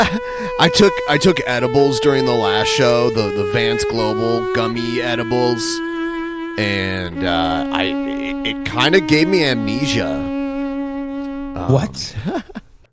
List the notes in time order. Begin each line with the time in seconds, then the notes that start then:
0.00 B4
1.58 A4
3.16 G#4
3.95 F#4
4.75 E4
7.13 C#4
8.70 D#4
9.48 C#4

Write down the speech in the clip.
I took I took edibles during the last show, the the Vance Global gummy edibles, and uh, I it, it kind of gave me amnesia. Um, what?